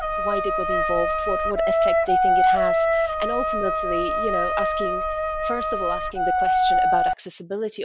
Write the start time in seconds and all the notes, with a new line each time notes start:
0.00 D#5
1.54 E5
2.06 F#5
2.56 E5
3.06 D#5
6.13 F#5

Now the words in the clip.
why they got involved, what what effect they think it has, and ultimately, you know, asking first of all asking the question about accessibility